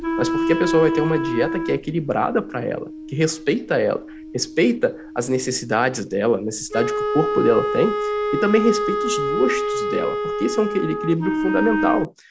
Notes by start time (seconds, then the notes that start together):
0.00 E4
1.78 D#4
6.70 G#4
11.18 D#4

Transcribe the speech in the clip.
mas porque a pessoa vai ter uma dieta que é equilibrada para ela, que respeita ela, respeita as necessidades dela, a necessidade que o corpo dela tem, e também respeita os gostos dela, porque esse é um equilíbrio fundamental.